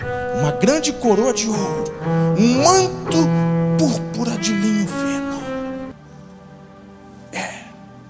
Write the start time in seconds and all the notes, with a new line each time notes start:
0.01 B3
1.04 G#3
1.55 D#3
2.04 E3
2.55 B2
3.09 E3
4.36 E4
4.89 C#4
5.40 C4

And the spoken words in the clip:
uma grande coroa de ouro, um manto púrpura de linho fino.